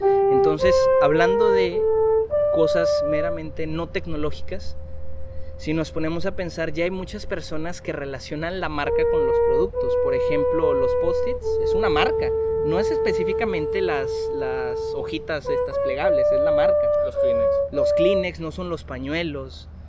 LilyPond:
\new Staff \with { instrumentName = "horn" } { \time 4/4 \tempo 4 = 105 g'4 c''4 ais'4 a'4 | d''2 c''2~ | c''1~ | c''2.~ c''8 ais'8~ |
ais'4 b'2. | a'1~ | a'2. b'8 cis''8 | d''2 cis''4 d''4 | }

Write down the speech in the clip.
Entonces, hablando de cosas meramente no tecnológicas, si nos ponemos a pensar, ya hay muchas personas que relacionan la marca con los productos. Por ejemplo, los post-its es una marca. No es específicamente las, las hojitas estas plegables, es la marca. Los Kleenex. Los Kleenex no son los pañuelos.